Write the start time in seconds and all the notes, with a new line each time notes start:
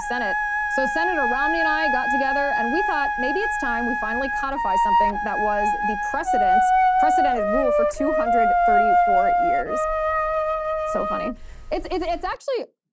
0.00 G#5
4.54 A#5
5.11 G#5
6.23 F#5
7.36 D#5
7.63 D5
7.96 D#5
8.24 F5
9.65 D#5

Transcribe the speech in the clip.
Senate. So Senator Romney and I got together and we thought maybe it's time we finally codify something that was the precedent, precedented rule for 234 years. So funny. It's, it's, it's actually,